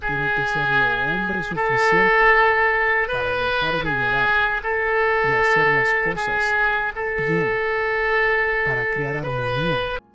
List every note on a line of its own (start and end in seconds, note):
0.01 1.55 G#4
1.55 3.08 A4
3.08 3.84 B4
3.84 4.61 G#4
4.63 6.15 A4
6.15 6.92 G#4
6.95 9.23 A4
9.23 9.99 B4